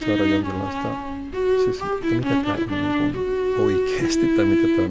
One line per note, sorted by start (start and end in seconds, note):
0.01 0.42 D#4
0.42 1.31 C#4
1.32 1.77 F#4
1.79 2.02 G4
2.02 2.22 E4
2.22 2.44 C#4
2.44 2.55 D4
2.57 2.68 E4
2.68 3.13 D4
3.14 4.00 F#4
4.00 4.88 E4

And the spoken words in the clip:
saada jonkinlaista, siis että mitä tämä on niin kuin oikeasti tai mitä tämä on